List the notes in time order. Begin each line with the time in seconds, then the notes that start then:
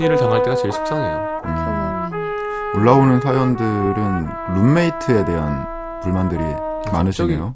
0.00 B3
0.72 D#4
1.43 E4
2.11 G#4
3.53 F#4
4.24 E4
6.34 D#4